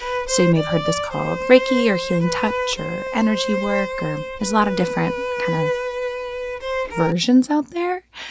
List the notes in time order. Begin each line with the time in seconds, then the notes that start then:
0.00 B4
0.27 C5
0.55 D5
1.10 C5
2.19 B4
2.75 C5
4.39 B4
6.60 C5
6.90 A#4